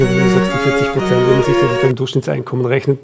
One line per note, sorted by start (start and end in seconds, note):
0.00 0.47 F#3
0.00 0.50 A#4
0.00 0.95 C#5
0.00 0.47 F#5
0.47 0.95 C#4
0.47 0.97 G#4
0.47 0.97 F5
0.95 1.21 F#3
0.95 1.44 F#4
0.95 1.91 A#4
0.95 1.43 D#5
1.21 1.43 G#3
1.43 1.91 A#3
1.43 1.68 F4
1.43 1.91 C#5
1.69 1.91 F#4